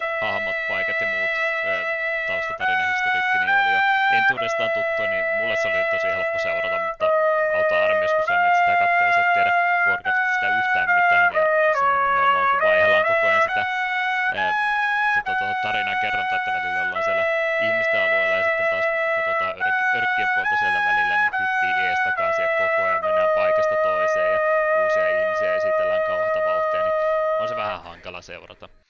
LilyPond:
\new Staff \with { instrumentName = "trumpet" } { \time 4/4 \tempo 4 = 69 e''2. fis''4 | g''4 e''2. | dis''4. f''2 fis''8~ | fis''8 f''8 dis''8 cis''4 dis''8 e''8 fis''8~ |
fis''8 gis''4 fis''2 e''8~ | e''2~ e''8 fis''4 gis''8~ | gis''8 fis''4 e''4 dis''4.~ | dis''1 | }